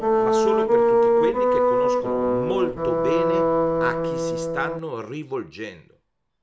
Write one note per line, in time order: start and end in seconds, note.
0.00 0.67 A3
0.67 1.33 A#3
1.33 2.02 B3
2.02 2.71 B2
2.75 4.79 E3